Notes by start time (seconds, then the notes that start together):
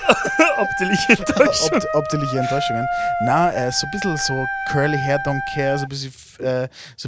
0.00 G5
1.18 D#5
2.34 F5
3.53 G5